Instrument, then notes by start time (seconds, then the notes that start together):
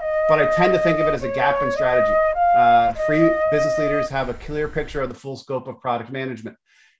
flute
0.00 D#5
1.20 C#5
1.75 D#5
2.34 F5
2.95 D#5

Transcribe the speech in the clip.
but I tend to think of it as a gap in strategy. Uh, free business leaders have a clear picture of the full scope of product management.